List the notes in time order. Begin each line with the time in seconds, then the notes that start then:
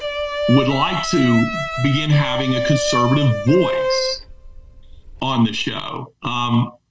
0.00 D5
0.68 E5
2.10 D5
3.46 C5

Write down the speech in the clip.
would like to begin having a conservative voice on the show." Um,